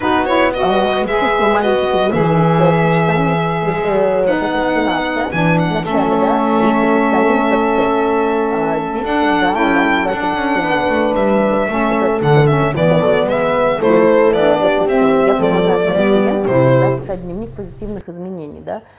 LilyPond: <<
  \new Staff \with { instrumentName = "violin" } { \time 4/4 \tempo 4 = 113 b'8 cis''8 dis''4 e''4 dis''4 | e''1 | fis''2 gis''8 fis''8 e''4~ | e''1~ |
e''4 fis''4 g''4 fis''4~ | fis''4 e''2 fis''8 e''8 | d''4 e''4 c''4 d''4 | e''4 d''2 c''4 | }
  \new Staff \with { instrumentName = "horn" } { \time 4/4 fis'4 b'2.~ | b'1~ | b'2. a'4~ | a'1~ |
a'1 | b'2 a'2 | b'8 a'8 b'4 a'4. g'8~ | g'4 a'4 g'2 | }
  \new Staff \with { instrumentName = "saxophone" } { \time 4/4 dis'8 e'8 fis'4 gis'4 fis'4 | gis'1 | dis'2 d'4 cis'4~ | cis'1~ |
cis'4 d'4 e'4 d'4~ | d'2 cis'4 d'8 cis'8 | b2 e'4 d'4 | c'4. b16 a16 b4 e'4 | }
  \new Staff \with { instrumentName = "double bass" } { \time 4/4 b2 gis4 b4 | e2. gis4 | b2 e4 a4~ | a1~ |
a4 d'4 cis'4 d'8 cis'8 | b8 a8 g4 a4 d4 | e8 fis8 gis4 a4 b4 | c'4 f4 g4 c4 | }
>>